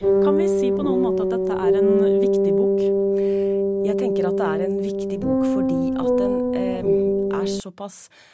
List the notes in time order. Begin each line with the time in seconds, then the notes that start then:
0.01 G3
0.82 F#3
1.61 G3
5.21 C4
6.01 B3
6.81 G3